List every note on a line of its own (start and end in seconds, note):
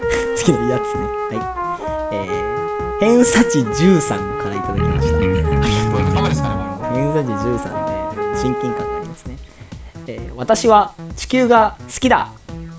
0.00 0.45 A#4
0.45 1.33 G#4
1.33 1.56 F#4
1.56 1.79 F4
1.81 2.27 D#4
2.27 3.18 G#4
3.18 3.64 A#4
3.64 4.53 G#4
4.53 4.76 F#4
4.77 4.99 G#4
4.99 5.43 A#4
5.43 6.34 G#4
6.34 6.79 C#4
6.81 7.25 D#4
7.25 7.70 C#4
7.72 8.15 D#4
8.15 9.06 G#4